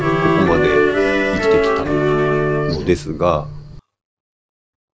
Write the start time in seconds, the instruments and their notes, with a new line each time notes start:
0.00 tuba E3, cello E4, viola G4, trumpet C#5
0.45 tuba B3, cello D4, viola F#4, trumpet D5
0.71 tuba A3
0.93 tuba G3, viola B4, trumpet E5
1.37 tuba A3, cello C#4, viola A4
1.63 viola G4
1.82 tuba D3, cello A3, viola F#4, trumpet D5